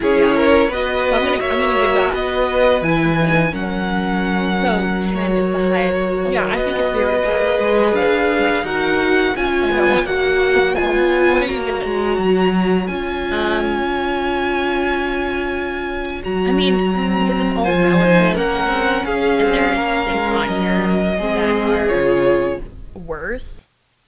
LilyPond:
<<
  \new Staff \with { instrumentName = "violin" } { \time 4/4 \tempo 4 = 85 cis''4 dis''4 e''4 dis''4 | gis''4 fis''2~ fis''16 cis''8.~ | cis''4~ cis''16 dis''2 f''8.~ | f''16 fis''4 gis''4 fis''4 gis''8.~ |
gis''16 ais''2 gis''4.~ gis''16~ | gis''2. ais''4~ | ais''4 gis''4 fis''4 f''4~ | f''4 dis''2 cis''4 | }
  \new Staff \with { instrumentName = "violin" } { \time 4/4 gis'8 ais'8 b'4 cis''4 b'4~ | b'4 ais'2.~ | ais'4~ ais'16 b'2~ b'8.~ | b'16 ais'4 cis''2~ cis''8.~ |
cis''1~ | cis''1~ | cis''4 c''4 ais'4 gis'4 | ais'2 gis'2 | }
  \new Staff \with { instrumentName = "viola" } { \time 4/4 e'4 fis'2. | e'8 dis'8 cis'2~ cis'16 fis'8.~ | fis'2~ fis'16 gis'4.~ gis'16~ | gis'16 fis'4 f'4 fis'4 f'8.~ |
f'16 fis'2 f'4.~ f'16~ | f'2. fis'4 | c'4 f'8 dis'8 cis'2~ | cis'2 c'4 f'4 | }
  \new Staff \with { instrumentName = "cello" } { \time 4/4 cis'4 b4 ais4 b4 | e4 fis2.~ | fis4~ fis16 b4 ais8 gis8 d'8.~ | d'16 dis'4 cis'8 b8 ais4 b8.~ |
b16 ais8 gis8 fis4 cis'4.~ cis'16~ | cis'2. fis4~ | fis4 f4 ais8 c'8 cis'8 c'8 | ais8 gis8 fis4 gis4 cis4 | }
>>